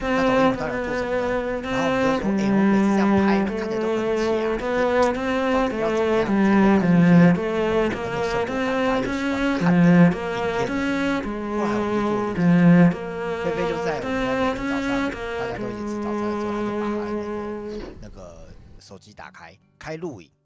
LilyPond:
\new Staff \with { instrumentName = "cello" } { \time 4/4 \tempo 4 = 108 c'4 b2 c'4 | g2~ g16 a4.~ a16~ | a16 b4 c'4 a4 g8.~ | g16 f4 a4 ais4 c'8.~ |
c'16 cis'4 f4 ais4 cis'8.~ | cis'16 gis2 f4 ais8.~ | ais4~ ais16 c'4 cis'4 ais8. | gis1 | }